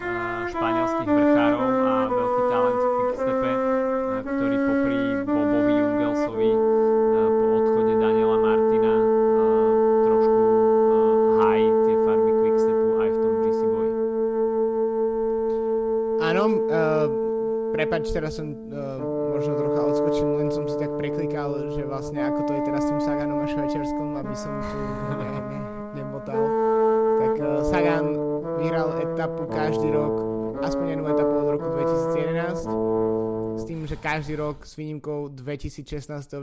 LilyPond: \new Staff \with { instrumentName = "bassoon" } { \time 4/4 \tempo 4 = 57 f'8 e'8 d'8 c'8 b4 c'4 | cis'4 d'4 a2~ | a1~ | a1~ |
a2 d2~ | d4 d'2 gis4~ | gis4 a4 d4 e4 | a,4 cis8 d8 e4 a,4 | }